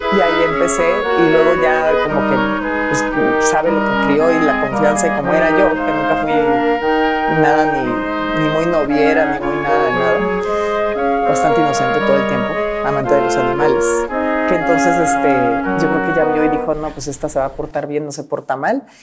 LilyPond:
<<
  \new Staff \with { instrumentName = "flute" } { \time 4/4 \tempo 4 = 115 e''2 fis''8 e''8 dis''4~ | dis''8 cis''8 b'4 ais'4 dis''4~ | dis''2. f''4~ | f''4 g''2 dis''4~ |
dis''4 f''8 fis''8 gis''2 | dis''4 f''2 dis''4~ | dis''4 f''4 cis''4 dis''4 | f''2 ais'4 b'4 | }
  \new Staff \with { instrumentName = "oboe" } { \time 4/4 b'4 cis''2~ cis''8 b'8 | ais'4 gis'4 g'4 ais'4 | gis'4 ais'8 gis'8 g'4 c''4 | ais'2. c''4~ |
c''4 gis'4 cis''2 | c''4 cis''2.~ | cis''4 c''4 ais'4 gis'4~ | gis'2 fis'2 | }
  \new Staff \with { instrumentName = "clarinet" } { \time 4/4 gis'2 fis'4. gis'8 | dis'2.~ dis'8 cis'8 | c'4 ais4 dis'2 | d'4 dis'2.~ |
dis'4 cis'8 dis'8 f'8 fis'8 gis'4~ | gis'2 ais'2 | gis'4 f'2 dis'4 | cis'2. b4 | }
  \new Staff \with { instrumentName = "bassoon" } { \time 4/4 e'8 dis'8 cis'8 b8 ais4 b4 | g4 gis4 dis4 g4 | gis4 g4 f8 dis8 gis4 | ais4 dis2 gis4~ |
gis4 cis'4 cis8 dis8 f8 fis8 | gis4 cis'8 c'8 ais8 gis8 g4 | gis4 a4 ais4 c'4 | cis'4 cis4 fis4 dis4 | }
>>